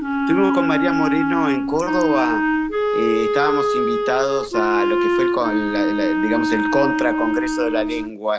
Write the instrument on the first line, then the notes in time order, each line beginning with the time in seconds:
clarinet
0.00 C#4
1.83 D#4
2.69 G#4
4.51 F4
5.39 D#4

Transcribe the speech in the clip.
estuvimos con María Moreno en Córdoba, eh, estábamos invitados a lo que fue el, digamos, el contra Congreso de la Lengua